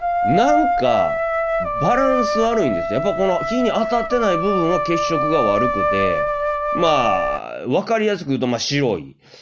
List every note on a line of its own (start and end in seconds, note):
0.00 0.82 F5
0.83 1.64 E5
1.64 2.46 D5
2.48 4.09 E5
4.09 7.37 D5